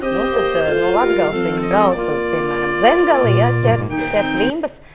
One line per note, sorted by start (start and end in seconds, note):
0.00 0.32 C4
0.00 0.66 G4
0.00 0.97 C5
0.00 0.64 D#5
0.32 0.64 A#3
0.64 0.99 A3
0.64 1.30 F4
0.64 1.60 F5
0.97 1.32 G3
0.97 1.29 A#4
1.29 1.93 F3
1.29 1.95 C4
1.29 1.94 A4
1.62 1.91 D#5
1.91 3.22 A#3
1.91 4.20 A#3
1.91 3.88 F4
1.91 3.84 D5
3.22 3.87 A#2
3.88 4.50 D#3
3.88 4.50 D#4
3.88 4.50 G5
4.20 4.50 C4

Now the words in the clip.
Nu, tad no Latgales viņi brauc uz, piemēram, zemgali, ja, ķert, mm -hmm. ķert vimbas.